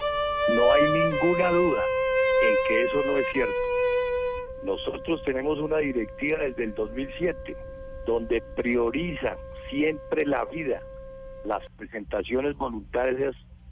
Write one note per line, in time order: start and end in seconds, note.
0.00 1.11 D5
1.11 3.33 C5
3.34 4.45 B4
4.45 11.67 C5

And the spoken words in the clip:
No hay ninguna duda en que eso no es cierto. Nosotros tenemos una directiva desde el 2007 donde prioriza siempre la vida. Las presentaciones voluntarias